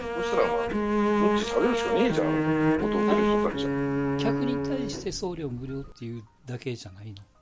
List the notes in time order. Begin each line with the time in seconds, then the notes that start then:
0.00 A#3
0.72 G#3
1.41 A#3
2.10 D#3
2.79 G#3
3.53 C#3